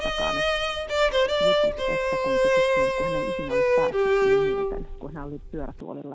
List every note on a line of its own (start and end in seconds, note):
0.00 0.87 D#5
0.89 1.11 D5
1.11 1.28 C5
1.28 1.71 D5
1.77 3.49 C5
3.49 3.92 B4
3.92 4.78 G4